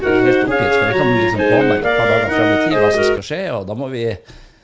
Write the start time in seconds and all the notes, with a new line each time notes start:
0.00 D#4 F#4 A#4 F#5
0.23 C5
0.47 C#4 G#4 C#5 F5
0.90 F#3 F#4 A#5
1.13 F4
1.33 G#3 D#4 C5 G#5
1.60 F#5
1.81 A#3 A#4 D5 F5
2.27 D#4 D#5 F#5
2.70 G#3 G#4 C5 D#5
2.94 F#4 A#4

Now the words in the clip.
helt oppgitt, for jeg kan liksom planlegge et par dager fram i tid hva som skal skje, og da må vi